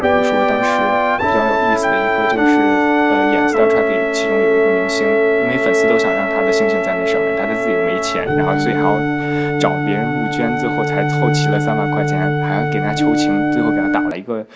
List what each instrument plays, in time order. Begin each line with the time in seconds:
0.00 tuba B3, trombone G4, horn D5, trumpet G5
0.60 trombone F4
1.18 tuba C#4, trombone E4, horn A4, trumpet A5
1.82 trumpet G5
2.35 trombone D4, tuba D4, trumpet F#5
3.52 tuba A3, trombone C#4, trumpet E5
8.25 tuba D3, trombone D4, trumpet F#5
12.96 tuba D4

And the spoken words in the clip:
比如说当时比较有意思的一个就是呃演《Star Trek》其中有一个明星，因为粉丝都想让他的星星在那上面，他的自己又没钱，然后所以还要 找别人募捐，最后才凑齐了三万块钱，还要给人家求情，最后给他打了一个